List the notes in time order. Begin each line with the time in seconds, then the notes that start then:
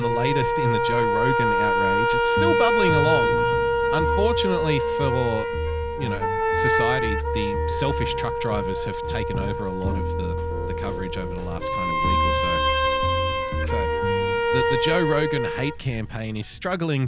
0.00 A#4
6.19 A4
7.23 A#4
11.60 C5
13.68 A#4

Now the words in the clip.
the latest in the Joe Rogan outrage. It's still bubbling along. Unfortunately for, you know, society, the selfish truck drivers have taken over a lot of the, the coverage over the last kind of week or so. So, the, the Joe Rogan hate campaign is struggling